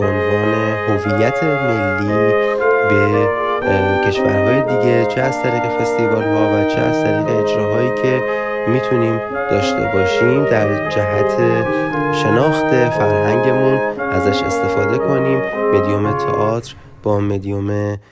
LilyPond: <<
  \new Staff \with { instrumentName = "trumpet" } { \time 4/4 \tempo 4 = 116 dis''2 f''2 | dis''4 f''4 d''4 g''4 | dis''4 f''2. | g''2 dis''2~ |
dis''2 f''2 | dis''2 gis''2 | g''4 gis''2 f''4~ | f''4 dis''2 cis''4 | }
  \new Staff \with { instrumentName = "horn" } { \time 4/4 c''2 cis''2 | c''2 ais'8 gis'8 g'4~ | g'4 c''4 ais'2~ | ais'2 c''2~ |
c''2 cis''2~ | cis''4 c''2 ais'4~ | ais'4 c''2 gis'4 | ais'2 gis'2 | }
  \new Staff \with { instrumentName = "trombone" } { \time 4/4 gis'1~ | gis'4 f'2 d'4 | dis'2 d'2 | dis'1 |
gis'2. ais'4~ | ais'8 g'8 gis'4. g'8 f'4 | dis'2. cis'4~ | cis'2 c'4 f'4 | }
  \new Staff \with { instrumentName = "tuba" } { \time 4/4 gis2 cis'2 | gis4 a4 ais4 b4 | c'4 gis4 ais2 | dis'4 dis4 gis2~ |
gis2 cis'8 c'8 ais8 gis8 | g8 dis8 gis8 g8 f8 dis8 d4 | dis4 gis2 cis'8 c'8 | ais8 gis8 fis4 gis4 cis4 | }
>>